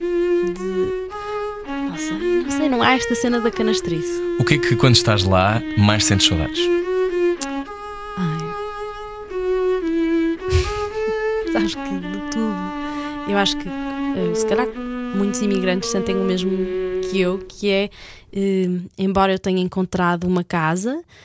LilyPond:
\new Staff \with { instrumentName = "viola" } { \time 4/4 \tempo 4 = 110 f'4 fis'4 gis'4 cis'8 dis'8 | f'8 cis'8 ais'4 gis'8 fis'8 f'4~ | f'2 dis'2 | f'8 fis'8 f'8 cis'8 gis'2~ |
gis'4 fis'4 e'4 fis'8 gis'8 | a'4 e'8 cis'8 d'2~ | d'4 cis'4 a4 b4~ | b4 ais4 fis2 | }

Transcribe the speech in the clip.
de não sei, não sei, não há esta cena da canastrice. O que é que quando estás lá mais sentes saudades? Ai. Sabes que de tudo. Eu acho que uh, se calhar muitos imigrantes sentem o mesmo que eu, que é uh, embora eu tenha encontrado uma casa,